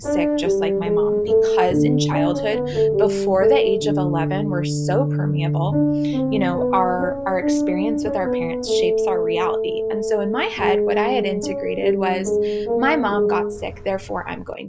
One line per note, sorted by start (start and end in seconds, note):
0.04 0.43 D4
0.43 0.84 G3
0.84 1.26 G#3
1.27 1.69 A3
1.70 2.11 D3
2.11 2.32 D4
2.32 2.52 C#4
2.52 2.73 B3
2.74 2.93 A3
2.93 3.35 G3
3.40 3.81 A3
3.81 5.71 D3
5.71 6.13 D4
6.13 6.55 C4
6.55 6.97 B3
6.98 7.40 C#4
7.41 8.04 D4
8.05 8.24 C#4
8.24 8.66 B3
8.66 10.56 A3
10.58 11.42 G#3
11.42 11.81 C#4
11.81 12.24 G3
12.25 12.66 G#3
12.66 13.09 A#3
13.10 13.52 G#3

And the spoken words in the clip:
sick, just like my mom. Because mm-hmm. in childhood, before the age of 11, we're so permeable. You know, our our experience with our parents shapes our reality. And so in my head, what I had integrated was my mom got sick, therefore I'm going